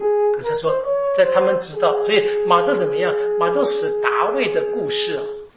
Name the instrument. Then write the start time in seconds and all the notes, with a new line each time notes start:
horn
0.00 G#4
0.42 A#4
0.66 C5
0.84 C#5
1.24 C5
1.72 G#4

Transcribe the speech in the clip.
可是说，在他们知道，所以马窦怎么样？马窦使达维的故事啊。